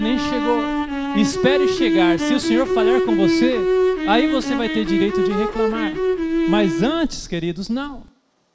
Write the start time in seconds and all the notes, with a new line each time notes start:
0.00 D4
0.87 C#4
1.33 F#4
1.77 E4
2.18 D4
2.43 E4
2.65 F#4
3.07 E4
3.53 F#4
3.96 D#4
4.43 C#4
4.62 D#4
4.86 E4
5.08 F#4
5.30 G#4
5.54 A4
5.74 D#4
5.95 F#4
6.17 E4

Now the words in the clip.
nem chegou. Espere chegar. Se o Senhor falhar com você, aí você vai ter direito de reclamar. Mas antes, queridos, não.